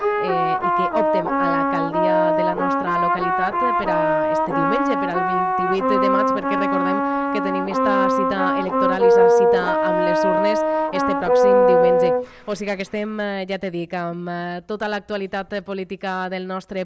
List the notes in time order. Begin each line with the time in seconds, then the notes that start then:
0.00 G#4
0.28 F#4
0.61 F4
0.91 D#4
1.28 C#4
1.91 D#4
2.58 C#4
2.86 F4
3.19 F#4
3.51 F4
3.85 D#4
4.50 C#4
5.13 F#4
5.79 C4
6.40 C#4
7.72 C4
8.34 C#4
8.70 C4
8.97 A#3
9.66 D#4
10.92 C#4
11.26 B3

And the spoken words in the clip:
eh, i que opten optem a l'alcaldia de la nostra localitat per a este diumenge, per al 28 de maig, perquè recordem que tenim esta cita electoral i esta cita amb les urnes este pròxim diumenge. O sigui que estem, eh, ja te dic, amb eh, tota l'actualitat política del nostre